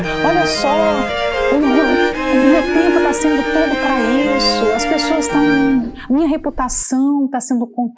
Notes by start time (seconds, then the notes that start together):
0.00 D#3 A#4 D#5 G5
0.54 G#3 C5 F5
1.08 A#3 A#4 D5
1.31 G#4 C5
1.61 D#4 G4 A#4 G5
1.87 D4 F4
2.11 C4 D#4 C5 G#5
2.62 D4 F4
2.69 A#4
3.16 D#4 G5
3.45 D4
3.70 C4 C5
3.94 A#3
4.23 G#3 F5
4.76 A#3 D4 A#4
5.27 D#3 A#3 G5